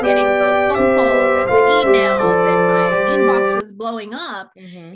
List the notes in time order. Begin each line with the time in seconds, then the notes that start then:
0.00 B3 G4 D5 G5
0.74 C4 C5 E5
1.09 B3
1.47 A3 F4 F5
1.82 G3 G4 E5
2.18 F3 A4 D5
2.90 G3 G4